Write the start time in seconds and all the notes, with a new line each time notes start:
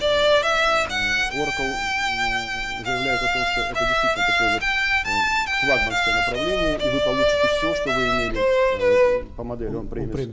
0.00 D5
0.42 E5
0.89 F#5
1.30 G5
2.84 F5
3.74 E5
4.15 F5
4.60 G5
5.04 A5
5.46 G5
5.90 F5
6.34 D#5
6.79 D5
7.86 E5
8.35 C5
8.79 B4